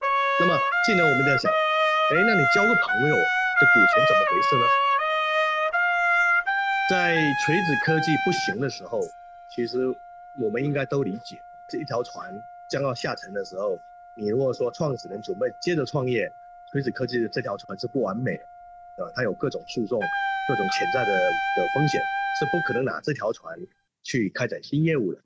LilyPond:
\new Staff \with { instrumentName = "trumpet" } { \time 4/4 \tempo 4 = 84 cis''4 f''4 dis''4 f''4 | fis''4 f''8 dis''8 cis''4 dis''4 | f''4 g''4 gis''4 g''4 | f''1~ |
f''1~ | f''1~ | f''1 | g''1 | }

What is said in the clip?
那么，进来我们在想，哎，那你交个朋友的股权怎么回事呢？在锤子科技不行的时候，其实我们应该都理解，这一条船将要下沉的时候，你如果说创始人准备接着创业，锤子科技的这条船是不完美的，对吧？它有各种诉讼、各种潜在的的风险，是不可能拿这条船去开展新业务的。